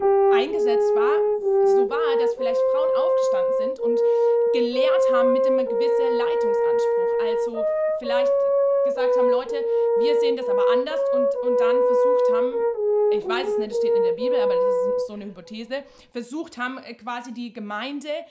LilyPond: \new Staff \with { instrumentName = "horn" } { \time 4/4 \tempo 4 = 127 g'4 gis'2 g'4 | ais'4 c''2. | ais'2 c''2 | ais'1 |
dis''4 cis''2 b'4 | ais'2 b'4 cis''4 | b'2~ b'8 ais'8 gis'4 | fis'8 gis'8 ais'4 b'2 | }